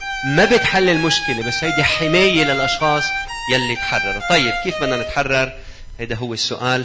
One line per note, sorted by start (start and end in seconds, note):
0.00 0.92 G5
0.92 1.39 G#5
1.41 1.63 G5
1.63 1.87 F5
1.87 2.34 D#5
2.35 2.79 F5
2.79 3.26 G5
3.28 3.75 A#5
3.75 4.19 G5
4.19 4.66 F5
4.69 5.15 D#5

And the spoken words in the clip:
ما بتحل المشكلة بس هيدي حماية للأشخاص يلي تحرروا. طيب كيف بدنا نتحرر؟ هيدا هو السؤال.